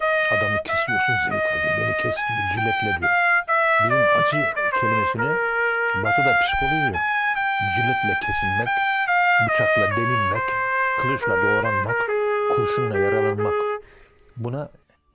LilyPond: \new Staff \with { instrumentName = "trumpet" } { \time 4/4 \tempo 4 = 139 dis''4. e''8 fis''4 dis''4~ | dis''4 gis''4 g''4 f''4 | e''4 d''4 e''8 d''8 c''4 | ais'2 f''4 g''4 |
gis''4 g''2 gis''4 | g''4 f''4 dis''4 cis''4 | c''2 ais'4 c''8 ais'8 | gis'2 g'4 gis'4 | }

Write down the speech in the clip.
adamı kesiyorsun zevk alıyor. Beni kes diyor, ciletle diyor. Bizim acı kelimesini batıda psikoloji ciletle kesilmek, bıçakla delinmek, kılıçla doğranmak, kurşunla yaralanmak. Buna